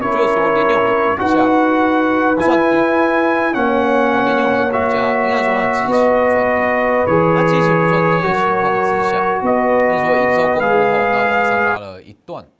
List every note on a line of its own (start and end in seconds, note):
0.00 1.18 C#4
0.00 1.17 E4
0.00 1.19 A#4
0.00 1.18 C#5
1.17 2.38 D#4
1.17 2.35 F#4
1.17 3.55 B4
1.17 2.37 F#5
2.38 3.55 E4
2.38 3.52 E4
2.38 3.53 G#5
3.52 5.86 A#3
3.52 4.70 C#4
3.52 5.88 C#5
3.52 4.71 F#5
4.72 7.07 F#4
4.72 5.90 E5
5.86 7.04 B3
5.86 8.23 B4
5.86 7.06 D#5
7.06 8.23 E3
7.06 8.23 G#4
7.06 9.41 C#5
8.23 9.41 F#3
8.23 10.58 F#4
8.23 9.42 A#4
9.42 10.59 B3
9.42 11.77 B4
9.42 10.59 D#5
10.59 11.76 G#3
10.59 11.77 G#4
10.59 11.77 F5